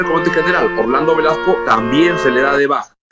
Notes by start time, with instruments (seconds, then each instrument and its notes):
0.00 bassoon F3, clarinet F4, oboe A4, flute C5
0.85 bassoon A#3, oboe A#4, flute C#5
1.73 bassoon A3, clarinet F#4, oboe C5, flute D#5